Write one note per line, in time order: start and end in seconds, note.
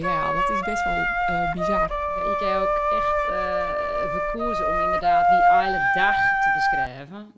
0.02 0.62 C#5
0.62 1.56 F5
1.56 1.88 D#5
1.89 4.38 D5
4.38 5.00 D#5
5.01 5.61 F5
5.61 6.86 G5